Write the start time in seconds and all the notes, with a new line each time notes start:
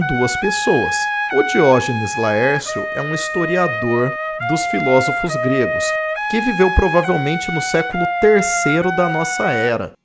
0.00 F#5
0.42 G#5
1.30 F#5
1.72 G#5
2.65 D#5
4.40 F5
5.28 D#5
6.15 G#5
7.04 F#5
7.92 F5
8.81 F#5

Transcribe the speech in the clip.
duas pessoas. O Diógenes Laércio é um historiador dos filósofos gregos, que viveu provavelmente no século III da nossa era.